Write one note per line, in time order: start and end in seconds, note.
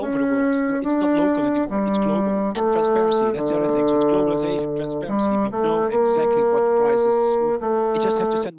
0.00 0.83 C#4
0.83 1.67 D4
1.69 2.54 G3
2.54 3.35 A3
3.35 5.04 D3
5.07 5.50 G3
5.51 5.90 A3
5.90 7.59 A#3
7.60 8.45 A3